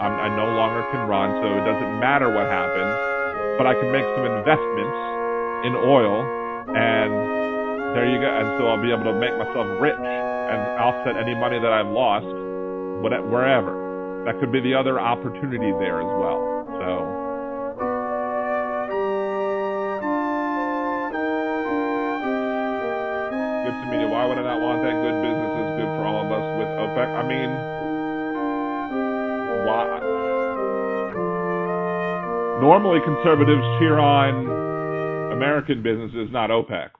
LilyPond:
<<
  \new Staff \with { instrumentName = "trumpet" } { \time 4/4 \tempo 4 = 54 cis''4 dis''4 f''4 dis''4 | cis''2 dis''4 f''4 | fis''4 gis''4. fis''4.~ | fis''1 |
d''4 ais''4 a''4 g''4~ | g''4 gis''4 g''2~ | g''2. f''8 dis''8 | d''8 dis''8 d''2 dis''4 | }
  \new Staff \with { instrumentName = "horn" } { \time 4/4 gis'2 cis''4 c''4 | ais'2 gis'2 | ais'4 dis''4 cis''4 ais'4~ | ais'2 b'4 cis''4 |
b'16 d''2~ d''16 c''8 ais'4 | dis''2 ais'2~ | ais'2 dis''8 d''8 c''8 ais'8 | a'4 ais'2. | }
  \new Staff \with { instrumentName = "trombone" } { \time 4/4 f'4 dis'4 gis'4. fis'8 | f'2 dis'4 cis'4~ | cis'8 fis'4. f'4 cis'4~ | cis'2 d'4 cis'4 |
fis'4 g'4 f'4 dis'8 f'8 | g'4 dis'2.~ | dis'4. f'8 g'4 c'4 | f'2. g'4 | }
  \new Staff \with { instrumentName = "tuba" } { \time 4/4 cis'4 c'4 cis'4 gis4 | ais2 c'4 cis'4 | ais4 b4 cis'4 fis4~ | fis2 b4 ais4 |
b4 g4 d'4 dis'8 d'8 | c'8 ais8 c'8 d'8 dis'4 dis4~ | dis4 dis'8 d'8 c'8 ais8 a8 g8 | f4 ais4 ais,4 dis4 | }
>>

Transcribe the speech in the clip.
I'm, I no longer can run. So it doesn't matter what happens, but I can make some investments in oil and there you go. And so I'll be able to make myself rich and offset any money that I've lost wherever. That could be the other opportunity there as well. So Gibson Media, why would I not want that? Good business is good for all of us with OPEC. I mean, why? Normally conservatives cheer on American businesses, not OPEC.